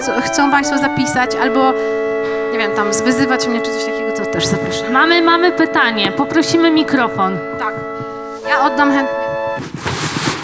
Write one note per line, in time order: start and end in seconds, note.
0.00 0.59 C#4
0.00 0.61 E4
0.00 0.60 E4
0.00 0.60 G5
0.59 1.20 D4
0.59 1.22 D4
0.59 8.40 A4
0.59 1.21 F#5
1.22 9.59 A3
1.22 8.42 C#4
1.22 8.43 E5
8.41 9.59 E4
8.41 9.59 C#5
8.41 9.59 A5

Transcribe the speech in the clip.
co- chcą Państwo zapisać, albo nie wiem, tam zwyzywać mnie, czy coś takiego, to też zapraszam. Mamy, mamy pytanie. Poprosimy mikrofon. Tak. Ja oddam chętnie.